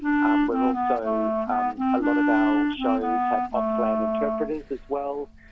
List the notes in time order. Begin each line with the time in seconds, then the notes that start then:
0.00 D4
0.50 C4
0.72 B3
1.02 A3
1.46 B3
1.76 C4
1.99 D4
2.76 C4
2.99 B3
3.50 A3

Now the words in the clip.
Um, we're also, um, a lot of our shows have Auslan interpreters as well